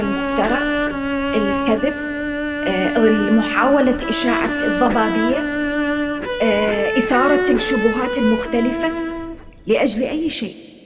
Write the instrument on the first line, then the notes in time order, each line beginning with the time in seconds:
cello
0.00 C#4
0.47 D4
0.91 C#4
1.77 D4
4.00 E4
4.46 D4
4.94 E4
5.33 D4
6.25 B4
6.71 A4
7.10 F#4
7.59 A4
8.03 B4
8.44 E4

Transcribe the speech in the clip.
المفترى الكذب آه، محاولة إشاعة الضبابية آه، إثارة الشبهات المختلفة؟ لأجل أي شيء؟